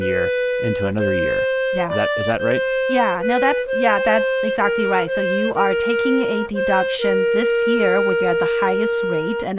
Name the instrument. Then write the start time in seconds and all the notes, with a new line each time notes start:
clarinet
0.00 B4
0.97 C5
1.88 D5
2.36 C5
3.19 B4
3.66 C5
4.59 A#4
5.06 C5
5.54 A#4
6.53 C5
6.99 A#4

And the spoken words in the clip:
year into another year. Yeah. Is that is that right? Yeah, no, that's yeah, that's exactly right. So you are taking a deduction this year when you're at the highest rate, and